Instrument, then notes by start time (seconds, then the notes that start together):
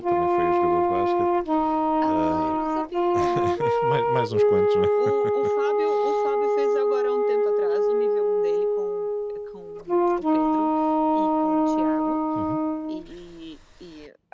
saxophone
0.00 F4
1.43 D#4
2.89 F4
3.57 A#4
4.28 G#4
9.84 F4
10.19 D#4